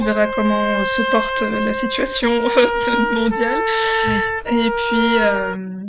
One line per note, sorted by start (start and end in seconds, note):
0.00 2.22 C5
2.22 3.30 A#4
3.30 4.41 A4
4.45 5.56 A#4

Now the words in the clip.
verra comment se porte la situation mondiale. Et puis,